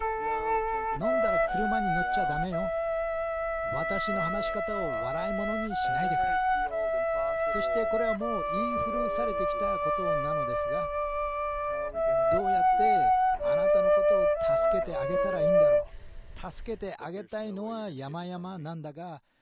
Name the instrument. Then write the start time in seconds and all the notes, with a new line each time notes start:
flute
0.00 A4
1.01 E5
1.47 F#5
2.50 E5
5.69 F#5
6.69 E5
8.19 D5
11.92 E5
12.38 F#5
13.39 D5
14.34 E5
14.90 C#5
15.37 D5